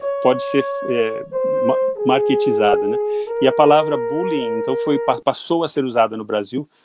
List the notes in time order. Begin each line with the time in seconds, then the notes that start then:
0.00 C#5
1.31 C5
1.96 G#4
3.26 A#4